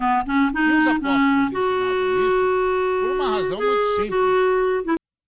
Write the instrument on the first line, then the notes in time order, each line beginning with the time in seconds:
clarinet
0.00 B3
0.26 C#4
0.52 D#4
1.00 C#4
1.51 F#4
3.56 G#4
4.08 F#4
4.84 E4